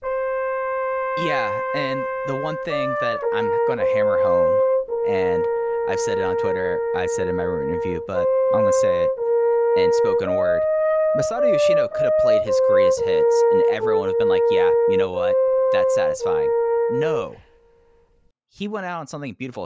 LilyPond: \new Staff \with { instrumentName = "horn" } { \time 4/4 \tempo 4 = 111 c''1~ | c''4 d''4 ais'4 c''4~ | c''4 ais'2.~ | ais'2. c''4~ |
c''4 ais'2 dis''4~ | dis''4 d''4 dis''4 c''4 | ais'4. a'8 ais'2 | c''2 ais'2 | }